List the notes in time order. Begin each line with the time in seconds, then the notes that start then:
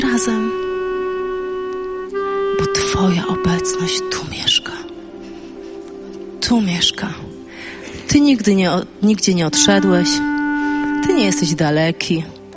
0.00 F#4
2.11 G4
3.18 F#4
4.23 E4
9.50 D4